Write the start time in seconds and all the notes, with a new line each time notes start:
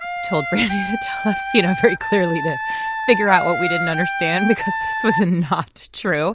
0.00 F5
0.68 G5
2.00 A5
3.27 F5
3.92 G5
4.58 A5